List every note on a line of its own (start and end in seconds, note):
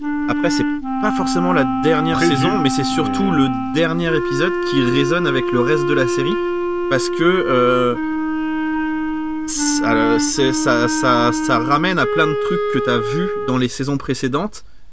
0.00 0.80 D4
0.80 4.05 C4
4.05 7.90 F4
7.91 9.53 D#4
9.54 10.32 D4
10.32 11.94 D#4
11.97 13.59 G#4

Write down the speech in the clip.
après c'est pas forcément la dernière Prévu, saison, mais c'est surtout mais- le dernier épisode qui résonne avec le reste de la série parce que c'est- ça, ça, ça ramène à plein de trucs que tu as vus dans les saisons précédentes